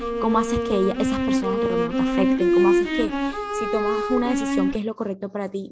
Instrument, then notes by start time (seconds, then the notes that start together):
viola
0.00 A#3
0.95 C4
1.42 A#3
1.90 C4
2.38 F4
2.85 D#4
3.08 C#4
3.32 G#4
4.24 C#4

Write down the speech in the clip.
¿cómo haces que ella, esas personas no te afecten? ¿Cómo haces que si tomas una decisión que es lo correcto para ti?